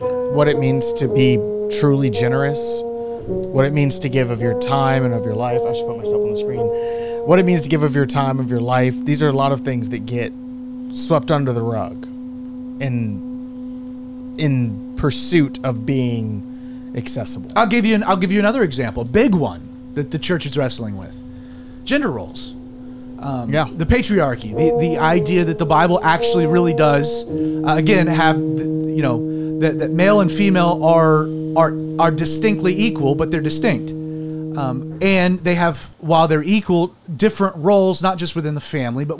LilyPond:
\new Staff \with { instrumentName = "tuba" } { \time 4/4 \tempo 4 = 55 b8 ais8 gis4 ais4 fis4 | b4 ais8 gis8 ais4 b4~ | b1~ | b1~ |
b1~ | b2~ b8 ais8 gis4 | ais4 dis2.~ | dis1 | }